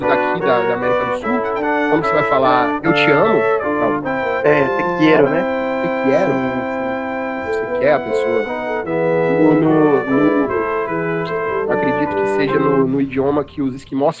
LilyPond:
<<
  \new Staff \with { instrumentName = "trumpet" } { \time 4/4 \tempo 4 = 149 b'4 cis''4 d''4 e''8 fis''16 g''16 | fis''4 e''4 d''4 f''4 | e''4 d''4 g''4 a''4~ | a''4 g''2.~ |
g''2.~ g''8 fis''8~ | fis''2 e''2 | d''2 c''4 b'4 | c''4 d''4 b'4 c''4 | }
  \new Staff \with { instrumentName = "horn" } { \time 4/4 fis'4 ais'4 b'4 a'4~ | a'2. d''4 | cis''4 a'4 c''2~ | c''1~ |
c''2. b'4 | c''4 b'8 a'8 gis'2 | a'4 b'4 a'4 gis'4 | a'2 g'2 | }
  \new Staff \with { instrumentName = "trombone" } { \time 4/4 d'4 fis'2 e'4 | d'4 e'4 d'4 a'4~ | a'4 f'4 e'4 f'4~ | f'4 e'2.~ |
e'1~ | e'4 dis'4 b2 | fis'4 e'2.~ | e'4 d'2 c'4 | }
  \new Staff \with { instrumentName = "tuba" } { \time 4/4 b4 fis4 b4 cis'4 | d'4 cis'4 d'4 d4 | a4 d'4 c'8 ais8 a8 g8 | f4 c'2.~ |
c'2~ c'8 a8 b4 | a4 b4 e2 | fis4 gis4 a4 e4 | a8 g8 fis4 g4 e4 | }
>>